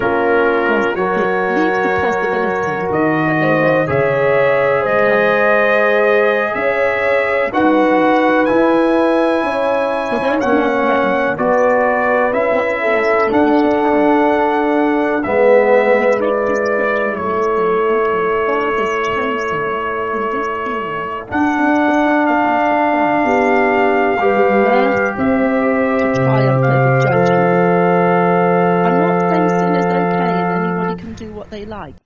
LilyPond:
<<
  \new Staff \with { instrumentName = "trumpet" } { \time 4/4 \tempo 4 = 62 ais'4 cis''2 dis''4 | e''4 dis''4.~ dis''16 e''4 fis''16~ | fis''8. gis''2 fis''4 d''16~ | d''8. e''4 fis''2 e''16~ |
e''8. d''4 cis''2~ cis''16~ | cis''2 fis''4 f''4~ | f''2 e''4. f''8~ | f''1 | }
  \new Staff \with { instrumentName = "horn" } { \time 4/4 f'4 ais'2~ ais'8 c''8 | cis''4 c''4.~ c''16 cis''4 b'16~ | b'4.~ b'16 cis''2 b'16~ | b'4~ b'16 a'2~ a'8 b'16~ |
b'4.~ b'16 a'2~ a'16~ | a'1 | g'4 b'4 c''2~ | c''1 | }
  \new Staff \with { instrumentName = "trombone" } { \time 4/4 cis'4 fis'2. | gis'2.~ gis'8. fis'16~ | fis'8. e'2 cis'4 fis'16~ | fis'8. e'4 d'2 b16~ |
b8. e'2.~ e'16~ | e'2 d'2~ | d'4 g'2. | a'1 | }
  \new Staff \with { instrumentName = "tuba" } { \time 4/4 ais4 fis2 dis4 | cis4 gis4.~ gis16 cis'4 dis'16~ | dis'8. e'4 cis'4 ais4 b16~ | b8. cis'4 d'2 gis16~ |
gis4.~ gis16 a2~ a16~ | a2 d'2 | b4 g4 c'4 c4 | f1 | }
>>